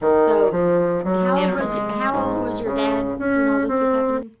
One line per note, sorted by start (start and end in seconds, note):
0.01 0.51 D#3
0.51 1.04 F3
1.04 1.56 F#3
1.58 2.11 G#3
2.12 2.64 G#2
2.64 3.17 C#3
3.18 3.68 C#4
3.68 4.20 C4